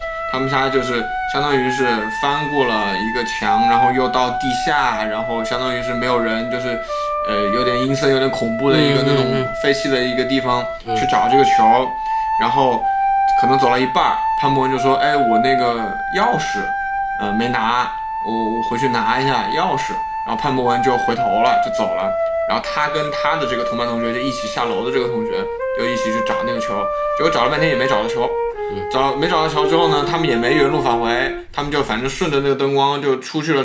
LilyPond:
\new Staff \with { instrumentName = "flute" } { \time 4/4 \tempo 4 = 61 e''4 fis''8 gis''8 a''4. g''8 | fis''4 e''2 d''4 | e''2. fis''8 g''8 | a''4 g''4 a''4 f''4 |
g''2 a''2~ | a''4 g''8 f''8 e''4 d''4~ | d''4 ais'4 c''4 d''4 | c''8 ais'8 gis'4 g'8 f'4. | }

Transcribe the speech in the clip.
他们仨就是相当于是翻过了一个墙，然后又到地下，然后相当于是没有人，就是呃有点阴森、有点恐怖的一个那种废弃的一个地方、去找这个球，然后可能走了一半，潘博文就说：“哎，我那个钥匙，呃没拿，我我回去拿一下钥匙。”然后潘博文就回头了，就走了。然后他跟他的这个同班同学就一起下楼的这个同学就一起去找那个球，结果找了半天也没找到球。找没找到桥之后呢，他们也没原路返回，他们就反正顺着那个灯光就出去了。